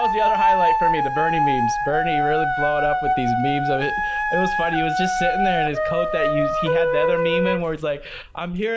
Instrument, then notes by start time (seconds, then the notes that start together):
flute
0.00 A5
0.95 G#5
1.90 F#5
3.78 G#5
4.73 F#5
5.73 D#5
6.65 B4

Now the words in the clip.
was the other highlight for me. The Bernie memes. Bernie really blowing up with these memes of it. It was funny. He was just sitting there in his coat that you, he had the other meme in where he's like, "I'm here